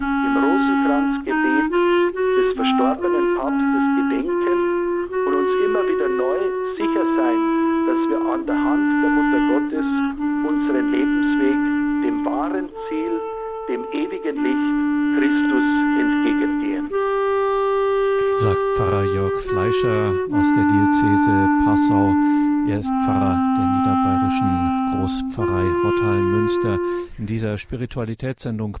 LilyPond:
\new Staff \with { instrumentName = "clarinet" } { \time 4/4 \tempo 4 = 71 cis'4. dis'8 f'8 fis'8 c'8 f'8 | cis'4 f'4 fis'2 | e'2 d'4. cis'8 | d'2. a'4~ |
a'4 d'2. | g'2. fis'4 | d'2. c'4~ | c'2 f'2 | }